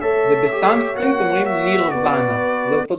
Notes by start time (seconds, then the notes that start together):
0.00 A3 A4 C#5 E5
0.51 G4
0.94 A#3 F#4 F#5
1.45 E5
1.90 B3 B4 D5